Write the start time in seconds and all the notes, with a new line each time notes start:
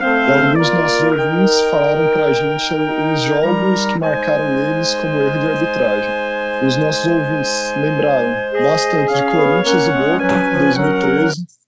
0.00 A3 C4 C5 F5
0.54 A#3 F4 A#4 D5
1.13 D#3 D#4 G5
2.85 D#4
3.42 G3 A#5
3.99 G#3 C5 G#5
8.50 G#4 D#5
9.07 C#4 C#5 F5
9.34 B3
9.62 A#3 C#4 F#5
9.94 G#3
10.19 F#3 B4 G#5
10.50 F3
10.75 F#3 A#4 F#5